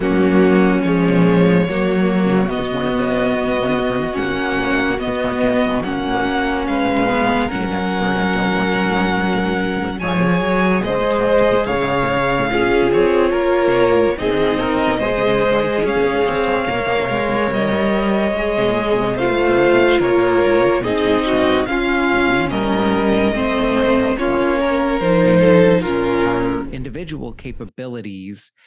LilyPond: <<
  \new Staff \with { instrumentName = "violin" } { \time 4/4 \tempo 4 = 72 fis'4 cis''2 dis''4~ | dis''4 fis''4 dis''4 fis''4 | f''4 fis''2. | gis''4 dis''4 f''4. cis''8~ |
cis''4 dis''2 f''4~ | f''4 dis''2 f''4 | cis''4 dis''4 f''4 dis''4~ | dis''4 cis''4 c''4 ais'4 | }
  \new Staff \with { instrumentName = "violin" } { \time 4/4 cis'2 fis'2~ | fis'1 | b'4 ais'2. | cis''4 c''4 cis''4 gis'4 |
ais'4 gis'8 ais'8 c''4 cis''4~ | cis''2. c''4 | ais'4 gis'8 fis'8 f'4 ais'4 | c''4 f'8 ais'4 a'8 f'4 | }
  \new Staff \with { instrumentName = "viola" } { \time 4/4 ais4 gis4 ais4 b4~ | b4 cis'4 b4 cis'4~ | cis'8 b8 cis'2. | gis'2. f'4~ |
f'4 dis'4 gis'2 | ais'2 gis'4 f'4~ | f'4 dis'4 cis'2 | c'4 cis'4 dis'4 cis'4 | }
  \new Staff \with { instrumentName = "cello" } { \time 4/4 fis4 f4 fis4 b4~ | b4 ais4 b4 ais4 | gis4 fis2. | f8 fis8 gis4 cis4 cis'8 c'8 |
ais4 c'4 gis4 cis'8 c'8 | ais8 gis8 g4 gis4 a4 | ais4 c'4 cis'4 g4 | a4 ais4 f4 ais,4 | }
>>